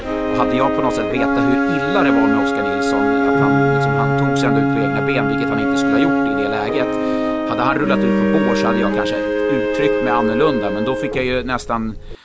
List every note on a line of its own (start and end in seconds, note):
0.00 1.11 C4
0.00 1.10 D#4
0.00 7.83 G#4
0.00 1.14 D#5
1.10 6.66 C#4
1.10 3.34 C#4
1.10 6.66 F5
3.35 5.56 C#3
5.56 6.68 C#4
6.66 7.80 C4
6.66 11.14 D#4
6.66 7.77 D#5
7.80 8.89 G3
7.80 8.87 A#4
7.80 8.93 C#5
8.87 11.12 G#3
8.87 11.09 G#4
8.87 11.15 C5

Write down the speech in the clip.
Och hade jag på något sätt vetat hur illa det var med Oskar Nilsson, att han, liksom, han tog sig ändå ut på egna ben, vilket han inte skulle ha gjort i det läget. Hade han rullat ut på bår så hade jag kanske uttryckt mig annorlunda, men då fick jag ju nästan